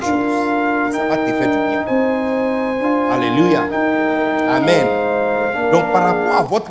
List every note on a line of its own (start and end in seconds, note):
0.00 0.95 D4
0.00 0.91 F4
0.00 1.86 A#4
0.00 0.92 F5
0.91 2.76 D#4
0.91 1.38 D#4
0.91 1.85 G5
1.38 1.85 D4
1.86 2.79 C4
1.86 3.24 C5
1.86 3.70 G#5
2.79 3.72 D4
2.79 3.69 F4
3.26 4.64 A#4
3.69 5.52 D#4
3.69 4.63 D#4
3.69 4.61 G5
4.61 5.55 G#3
4.61 5.56 C5
4.61 6.46 F5
5.52 6.46 A#3
5.52 6.44 D4
5.52 6.00 A#4
6.00 6.46 G#4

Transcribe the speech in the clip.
choses, et ça va te faire du bien. Alléluia. Amen. Donc par rapport à votre